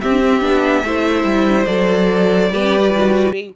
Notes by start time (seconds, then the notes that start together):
0.00 C4 G4 E5
0.41 B3 D4
0.84 A3 E4 C5
1.23 G3
1.65 F#3 A4 D5
2.49 G3 G4 B4
2.95 F#4